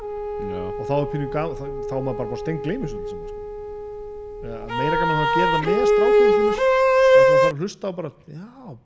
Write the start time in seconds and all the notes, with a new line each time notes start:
0.00 G#4
4.69 A#4
5.64 G#4
6.57 C5